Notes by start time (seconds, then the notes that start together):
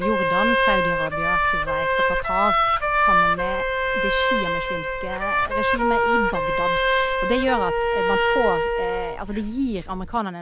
0.00 C5
1.10 D5
1.66 C5
2.23 E5
2.80 D5
3.37 C5
5.19 D5
5.49 C5
5.78 A#4
6.33 C5
7.46 A#4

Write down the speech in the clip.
Jordan, Saudi-Arabia, Kuwait og Qatar, sammen med det sjiamuslimske regimet i Bagdad. Og Det gjør at eh, man får eh, Altså det gir amerikanerne